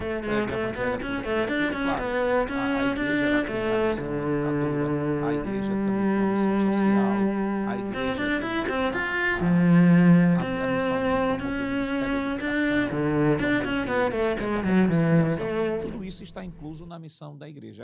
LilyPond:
\new Staff \with { instrumentName = "cello" } { \time 4/4 \tempo 4 = 121 a8 gis8 a8 b8 cis'8 a8 d'8 cis'8 | b4 cis'4 d'4 a4 | d2. g4~ | g1 |
c'8 d'8 e'8 c'8 f'4 f4~ | f4 c'2 cis'4~ | cis'4 d'4 d4 d'8 cis'8 | b8 a8 gis8 fis8 e4 a4 | }